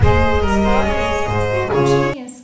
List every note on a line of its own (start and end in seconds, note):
0.01 0.43 G#3
0.01 0.45 G#4
0.01 0.41 C5
0.01 1.72 D#5
0.41 0.86 G3
0.41 0.62 A#4
0.41 0.84 A#4
0.63 0.85 C5
0.84 1.26 G#3
0.84 1.48 G#4
0.84 1.28 C#5
1.26 1.69 G#2
1.26 1.69 C5
1.49 1.70 F#4
1.69 2.13 C#3
1.69 2.13 F4
1.69 2.12 G#4
1.69 2.13 C#5